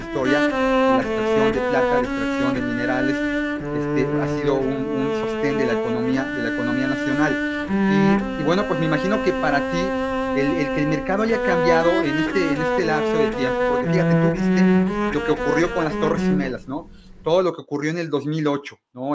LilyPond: \new Staff \with { instrumentName = "cello" } { \time 4/4 \tempo 4 = 117 e'8 d'8 c'4 a4 b4 | cis'4 d'2 d4~ | d4 a2. | d'2. g4 |
c'1~ | c'2 b4 e'8 dis'8 | cis'8 b8 a4 b4 e4 | fis4 gis8 ais8 b8 ais8 gis8 fis8 | }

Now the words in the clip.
historia, la extracción de plata, la extracción de minerales, este, ha sido un, sostén de la economía, de la economía nacional. Y, bueno, pues me imagino que para ti, el, el, que el mercado haya cambiado en este, en este lapso de tiempo, porque fíjate, tú viste lo que ocurrió con las Torres Gemelas, ¿no? Todo lo que ocurrió en el 2008, ¿no?